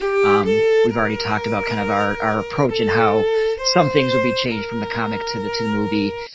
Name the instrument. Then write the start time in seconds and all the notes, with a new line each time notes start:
violin
0.00 G4
0.44 A4
0.89 A#4
2.69 A4
3.57 C5
4.50 A#4